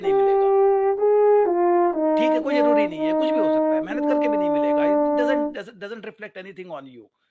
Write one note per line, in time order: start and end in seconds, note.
0.02 0.98 G4
0.98 1.46 G#4
1.46 1.93 F4
1.93 2.42 D#4
2.42 2.89 D4
2.89 3.86 D#4
3.88 5.56 D4